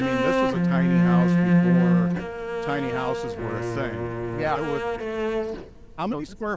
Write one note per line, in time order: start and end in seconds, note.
0.00 0.53 C4
0.53 2.15 F3
2.19 3.37 A#3
3.37 4.45 A#2
4.45 4.99 A#3
4.99 5.53 A3